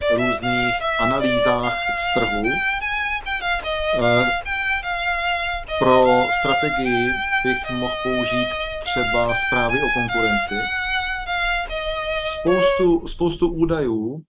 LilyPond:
\new Staff \with { instrumentName = "violin" } { \time 4/4 \tempo 4 = 149 d''8 e''8 f''4 e''4 d''4 | f''2 g''4 gis''4 | g''8 f''8 dis''4 f''4 g''4 | f''2 dis''4 f''4~ |
f''4 g''2 dis''4~ | dis''2 f''4 g''4 | gis''4 f''4 fis''2 | f''4 dis''2 cis''4 | }